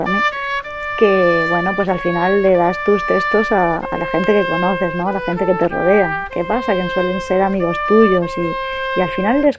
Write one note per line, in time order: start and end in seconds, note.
0.05 0.31 D5
0.31 0.63 C#5
0.63 1.87 D5
1.87 2.50 C#5
2.53 3.80 D5
3.81 5.06 C5
5.06 5.35 B4
5.35 5.67 A4
5.70 6.30 G4
6.30 7.56 C5
7.59 8.21 D5
8.21 9.47 C5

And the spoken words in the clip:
a mí, que bueno, pues al final le das tus textos a, a, la gente que conoces, ¿no? A la gente que te rodea. ¿Qué pasa? Que suelen ser amigos tuyos y, y al final les